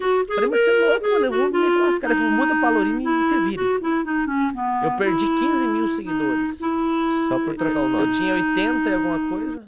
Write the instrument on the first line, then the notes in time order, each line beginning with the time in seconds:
clarinet
0.00 F#4
0.28 G#4
0.50 A#4
1.00 G#4
1.28 F#4
1.51 F4
2.02 D#4
3.02 E4
3.54 F#4
3.80 E4
4.04 D#4
4.26 C#4
4.53 B3
5.02 E4
6.03 D#4
6.59 E4
7.55 D#4